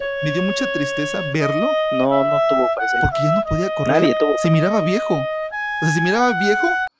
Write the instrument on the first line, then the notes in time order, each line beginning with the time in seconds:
clarinet
0.00 C#5
1.38 D#5
2.09 E5
2.77 F#5
3.11 E5
3.44 D#5
5.50 G#5
6.18 F#5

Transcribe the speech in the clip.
me dio mucha tristeza verlo. No, no tuvo presencia. Porque ya no podía correr. Nadie tuvo. Se miraba viejo. O sea, se miraba viejo